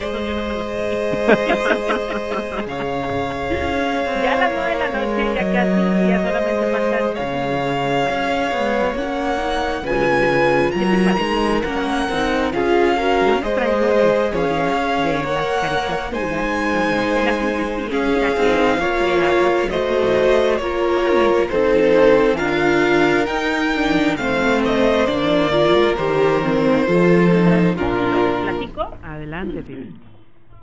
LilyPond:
<<
  \new Staff \with { instrumentName = "violin" } { \time 4/4 \tempo 4 = 67 dis''2. f''4~ | f''2 dis''2 | f''2 fis''4 gis''4 | ais''4 fis''4 f''4 dis''4 |
f''4 fis''4 gis''2 | f''2 dis''4 cis''4 | c''4 f''4 g''4 f''8 dis''8 | d''4 c''2 ais'4 | }
  \new Staff \with { instrumentName = "violin" } { \time 4/4 c''2. cis''4~ | cis''2. c''4 | cis''2. b'4 | ais'2 gis'8 ais'8 c''4 |
cis''2 c''2 | gis'4 cis''4 c''4 ais'4 | a'4 ais'2 c''4~ | c''8 ais'4. a'4 f'4 | }
  \new Staff \with { instrumentName = "viola" } { \time 4/4 gis'1~ | gis'4 ais'2 gis'4~ | gis'2 cis'8 dis'8 f'4~ | f'8 dis'8 cis'8 dis'8 f'8 fis'8 gis'4~ |
gis'4 ais'4 dis'2 | cis'8 dis'8 f'4 fis'4 f'4 | dis'4 f'4 dis'8 d'8 c'4 | d'8 f'8 g'8 c'8 f'8 dis'8 d'4 | }
  \new Staff \with { instrumentName = "cello" } { \time 4/4 gis2. cis4 | cis'8 c'8 ais8 gis8 fis4 gis4 | cis4 cis'8 b8 ais4 cis4 | fis8 gis8 ais8 c'8 cis'4 gis4 |
cis'4 ais4 gis2 | cis'8 c'8 ais4 a4 ais4 | c'4 d'4 dis'4 a4 | ais4 dis4 f4 ais,4 | }
>>